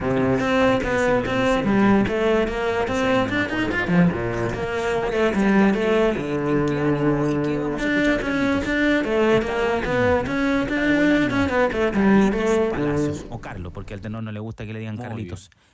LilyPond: \new Staff \with { instrumentName = "cello" } { \time 4/4 \tempo 4 = 146 c4 c'4 b4 c'4 | g4 a4 ais4 c'4 | d'8 dis'8 f'8 f8 ais,4 ais4~ | ais8 a8 g4 a4 d4~ |
d2. d'4 | cis'4 d'4 a4 ais4 | b4 cis'4 d'4. cis'8 | b8 a8 g4 a4 d4 | }